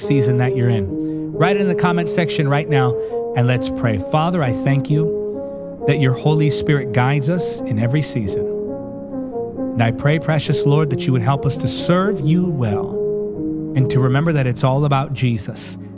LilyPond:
\new Staff \with { instrumentName = "tuba" } { \time 4/4 \tempo 4 = 135 gis4 g4 dis4 gis4~ | gis2 a4 ais4 | c'4 cis'4 c'4 gis4 | cis'4 ais4 gis2~ |
gis8 ais8 c'8 cis'4 gis4 cis'8~ | cis'8 c'8 ais8 c'4 cis'4 gis8~ | gis8 f4 ais8 c'8 cis'8 g8 dis8 | f8 g8 gis4 dis4 gis4 | }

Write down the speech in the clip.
season that you're in? Write it in the comment section right now, and let's pray. Father, I thank you that your Holy Spirit guides us in every season. And I pray, precious Lord, that you would help us to serve you well and to remember that it's all about Jesus